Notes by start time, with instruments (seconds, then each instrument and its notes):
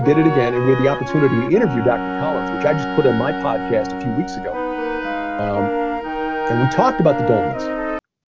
0.00 bassoon A#3, clarinet F#4, oboe C#5, flute F#5
0.49 bassoon B3, oboe D#5, flute G#5
1.00 bassoon C#4, clarinet F4, oboe C#5
1.51 bassoon F#3, clarinet C#4, oboe A#4, flute F#5
4.50 bassoon B3, clarinet D#4, oboe B4
4.76 bassoon A#3
5.02 bassoon G#3, flute F5
5.52 bassoon A#3, clarinet D4, oboe A#4
6.00 bassoon D#3, clarinet D#4, flute G5
7.01 bassoon A#3, clarinet D4, flute F5
7.52 bassoon C4, clarinet D#4, flute D#5
7.76 oboe A4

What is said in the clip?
did it again. And we had the opportunity to interview Dr. Collins, which I just put on my podcast a few weeks ago. Um, and we talked about the dolmens.